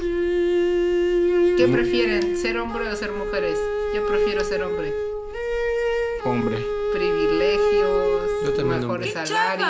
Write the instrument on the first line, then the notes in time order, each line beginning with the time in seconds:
viola
0.00 F4
2.69 G#4
5.34 A#4
6.20 G#4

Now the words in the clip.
¿Qué Mm. prefieren, ser hombre o ser mujeres? Yo prefiero ser hombre. Hombre. Privilegios, Yo mejores ¡Qué salarios.